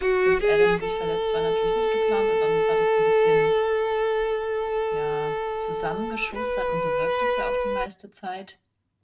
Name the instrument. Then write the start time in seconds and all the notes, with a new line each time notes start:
violin
0.01 F#4
0.40 G#4
0.79 A4
6.34 B4